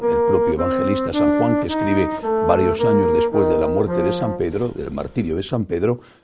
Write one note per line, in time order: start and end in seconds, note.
0.00 0.55 A#3
0.57 1.11 C4
1.12 1.66 D4
1.68 2.22 D#4
2.22 2.76 A3
2.78 3.30 A#3
3.30 3.85 D#3
3.86 4.40 F3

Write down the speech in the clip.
El propio evangelista San Juan, que escribe varios años después de la muerte de San Pedro, del martirio de San Pedro,